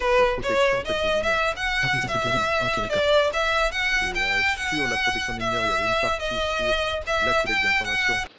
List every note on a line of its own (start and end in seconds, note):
0.00 0.40 B4
0.43 0.84 C#5
0.85 1.23 D#5
1.23 1.54 E5
1.56 2.08 F#5
2.08 2.89 E5
2.89 3.30 D5
3.33 3.71 E5
3.71 4.13 F#5
4.15 4.56 G5
4.56 5.39 F#5
5.39 6.19 E5
6.19 7.02 D#5
7.06 7.46 E5
7.46 7.84 G5
7.84 8.25 F#5